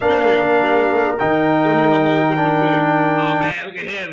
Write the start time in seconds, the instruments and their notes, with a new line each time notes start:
0.00 tuba A#3, trombone D4, horn A#4, trumpet F5
1.18 tuba D#3, trombone D#4, trumpet G5
2.36 trombone D4